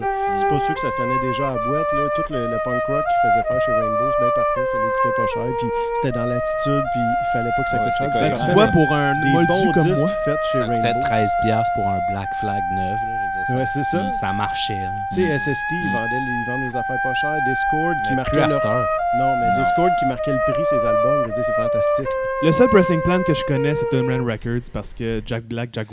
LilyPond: \new Staff \with { instrumentName = "flute" } { \time 4/4 \tempo 4 = 79 g'4 c''4 d''4 dis''4 | f''8 dis''8 d''4 c''4 ais'4 | dis''4 f''2 g''4~ | g''4 dis''4 f''2 |
g''1 | gis''2 g''2 | dis''4 f''4. dis''8 d''4 | dis''8 d''8 c''2 ais'4 | }